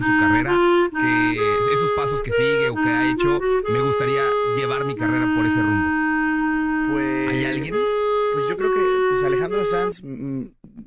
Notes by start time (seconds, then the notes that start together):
0.00 D#4
0.44 F4
0.91 D#4
1.34 G#4
2.28 A#4
2.72 D#4
3.16 F4
3.39 F#4
3.62 G#4
4.96 D#4
7.68 G#4
8.57 F#4
9.46 G#4